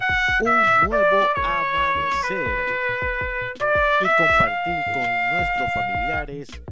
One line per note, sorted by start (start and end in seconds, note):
0.00 0.45 F#5
0.45 0.90 E5
0.91 1.34 D5
1.34 2.23 C#5
2.23 3.57 B4
3.60 4.04 D5
4.04 4.47 E5
4.47 6.26 F5